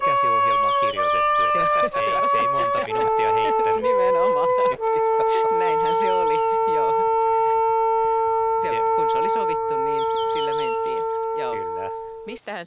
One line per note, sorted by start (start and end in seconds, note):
0.00 0.94 C#5
0.95 1.90 D5
1.90 2.86 C#5
2.87 3.80 A4
3.80 4.75 B4
4.77 12.38 A4